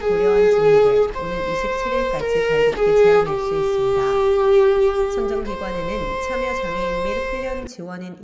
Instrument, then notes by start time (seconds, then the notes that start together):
viola
0.00 G#4
1.14 C5
2.20 A#4
2.75 G#4
3.25 G4
5.45 C5